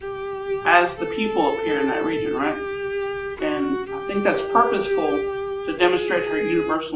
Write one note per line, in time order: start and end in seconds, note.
0.00 0.97 G4
0.97 2.40 A4
2.40 3.37 G4
3.39 3.87 F#4
3.87 5.78 G4
5.78 6.75 G#4